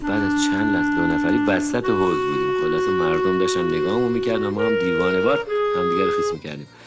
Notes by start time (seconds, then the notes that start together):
0.01 D4
1.80 F#4
4.55 A#4
5.46 G#4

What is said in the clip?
بعد از چند لحظه دو نفری وسط حوز بودیم. خلاصه مردم داشتن نگاهمو می‌کردن ما هم دیوانه همدیگه رو خیس می‌کردیم.